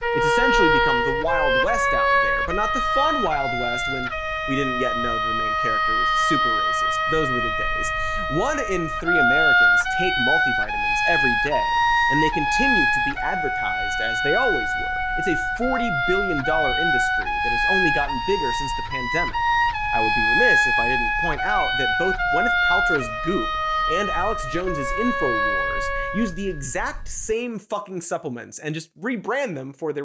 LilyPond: \new Staff \with { instrumentName = "oboe" } { \time 4/4 \tempo 4 = 73 ais'4. c''8 cis''4 dis''4 | f''4 dis''2.~ | dis''2. f''4 | fis''4 gis''4 ais''4 gis''4 |
fis''2. f''4 | fis''4 gis''4 ais''4 b''8 ais''8 | gis''2 fis''4 f''4 | dis''2 cis''2 | }